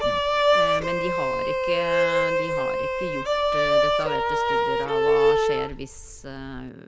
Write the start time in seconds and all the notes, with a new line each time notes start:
0.00 D5
0.82 C5
3.25 D5
4.05 A#4
4.88 A4